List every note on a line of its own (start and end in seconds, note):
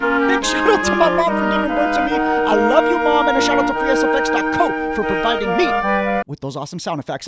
0.00 0.40 A#3
0.00 0.42 C#4
0.00 0.20 F4
0.00 0.41 A#4
0.20 0.40 G4
0.40 0.82 G#3
0.40 0.81 D#4
0.40 1.24 G#4
0.40 0.82 C5
0.81 1.02 G3
0.81 1.23 F4
0.81 1.24 D5
1.02 1.23 F3
1.24 1.67 G3
1.24 3.34 D#4
1.24 1.68 A#4
1.24 1.66 D#5
1.67 2.08 G#3
1.67 2.09 B4
1.67 2.08 F5
2.08 2.48 D#3
2.08 5.01 A#4
2.08 2.49 F#5
2.48 3.31 A#3
2.48 3.74 F5
3.33 3.71 A#2
3.33 3.72 D4
3.71 4.96 D#3
3.71 4.97 D#4
3.71 5.40 G5
5.01 5.43 D#4
5.01 5.84 A#4
5.01 5.41 D#5
5.41 5.63 A#3
5.41 6.22 D5
5.41 5.82 F5
5.64 5.82 G#3
5.82 6.22 G3
5.82 6.22 B4
5.82 6.03 G5
6.04 6.22 F5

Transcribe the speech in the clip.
Big shout out to my mom for giving birth to me. I love you, mom, and a shout out to freesfx.co for providing me with those awesome sound effects.